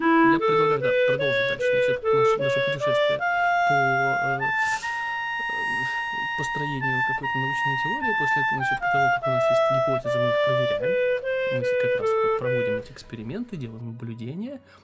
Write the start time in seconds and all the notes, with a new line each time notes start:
0.00 E4
0.39 A4
0.80 B4
1.19 C#5
1.59 B4
2.02 A4
2.38 C#5
2.79 D5
3.19 F5
4.39 A5
4.81 A#5
6.80 A5
7.21 A#5
8.00 A5
8.59 G5
8.79 F5
9.21 E5
10.04 D5
10.79 B4
11.22 C5
11.60 B4
12.00 A4
12.41 B4